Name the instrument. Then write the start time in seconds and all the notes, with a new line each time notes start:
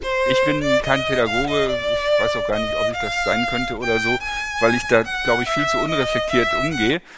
violin
0.02 C5
0.61 D5
0.83 D#5
1.26 F5
1.47 D#5
1.68 D5
2.52 D#5
2.93 F5
3.81 G5
4.20 G#5
5.05 F#5
5.45 E5
5.87 D#5
6.29 E5
6.71 F#5